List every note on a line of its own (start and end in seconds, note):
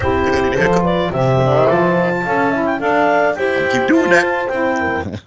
0.00 0.54 C4
0.00 0.58 E4
0.00 0.56 G4
0.00 0.82 C5
0.56 1.10 F3
0.56 1.13 F4
0.56 0.81 A4
0.81 1.09 B4
0.81 1.12 D5
1.10 1.66 C3
1.10 1.68 G4
1.10 2.23 C5
1.10 1.68 E5
1.68 2.26 F3
1.68 2.24 F4
1.68 2.65 A5
2.23 2.80 C#4
2.23 2.52 A4
2.23 2.51 F5
2.51 2.79 E4
2.51 2.79 E5
2.65 2.79 G5
2.79 3.36 D4
2.79 3.35 A4
2.79 3.37 D5
2.79 3.34 F5
3.34 3.91 E4
3.34 3.91 G4
3.34 4.77 C5
3.34 3.90 G5
3.91 4.47 F4
3.91 4.48 F4
3.91 4.48 A5
4.48 5.04 C4
4.48 5.04 E4
4.48 5.04 G5
4.79 5.04 A#4